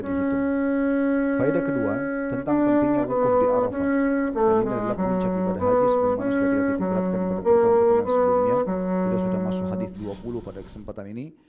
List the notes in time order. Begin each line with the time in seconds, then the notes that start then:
0.00 C#4
2.45 D4
3.07 B3
3.70 C#4
4.34 A3
4.64 G#3
4.96 F#3
5.58 B3
6.17 C#4
6.79 F#3
7.43 A#3
8.03 B3
8.65 F#3